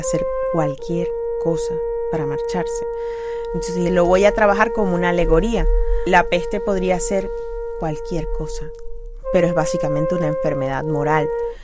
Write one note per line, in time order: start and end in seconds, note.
0.00 0.77 C5
0.78 9.23 A#4
9.23 10.77 C5
10.78 11.55 A#4